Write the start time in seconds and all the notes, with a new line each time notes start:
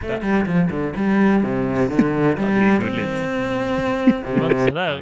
0.02 A3
0.22 G3
0.46 F3
0.70 D3
0.96 G3
1.43 C3
1.89 D3
2.37 G3
2.81 C4
4.24 C3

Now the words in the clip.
Där. ja, det är ju gulligt. det var inte så där.